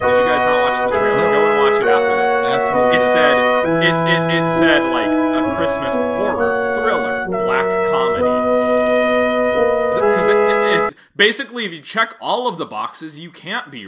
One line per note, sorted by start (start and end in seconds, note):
0.00 0.91 B3
0.00 0.91 F#4
0.00 1.82 B4
0.00 0.90 D#5
0.91 1.81 G#3
0.91 1.82 G#4
0.91 1.82 E5
1.81 2.72 A#3
1.81 3.64 F#4
1.81 2.72 C#5
1.81 2.50 F#5
2.52 2.74 E5
2.72 3.63 B3
2.72 5.42 B4
2.72 3.64 D#5
3.63 4.54 E3
3.63 6.35 E4
3.63 6.37 G#5
4.55 5.00 E4
5.00 5.46 D#4
5.42 5.92 C#4
5.42 7.24 C#5
5.92 6.36 B3
6.35 7.25 A#3
6.35 9.99 F#4
6.35 7.28 F#5
7.25 8.16 F#3
7.25 8.17 A#4
7.31 8.21 E5
8.16 9.52 B3
8.16 10.89 B4
8.16 10.00 D#5
9.55 10.00 A#3
9.99 10.89 G#3
9.99 10.89 G#4
9.99 10.89 E5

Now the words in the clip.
Did you guys not watch the trailer? No. Go and watch it after this. I absolutely It did. said it, it it said like a Christmas horror thriller black comedy. Because it, it, it basically, if you check all of the boxes, you can't be